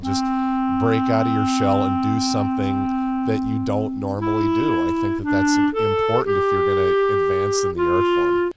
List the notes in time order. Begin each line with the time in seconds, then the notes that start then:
0.02 C4
4.19 E4
5.22 D4
5.72 A4
6.24 G4
7.75 F4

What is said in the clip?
just break out of your shell and do something that you don't normally do. I think that that's important if you're going to advance in the art form.